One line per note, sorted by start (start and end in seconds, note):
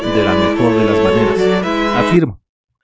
0.00 0.56 G#3
0.00 1.08 E4
0.00 0.53 B4
0.00 0.55 D5
0.53 1.09 A3
0.53 1.61 A4
0.53 1.37 C#5
1.08 1.36 G#3
1.08 1.62 F#4
1.36 1.63 F#3
1.36 1.62 D5
1.61 2.17 G#3
1.61 1.91 E4
1.61 2.15 B4
1.61 2.16 E5
1.93 2.17 D#4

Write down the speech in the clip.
de la mejor de las maneras, afirma.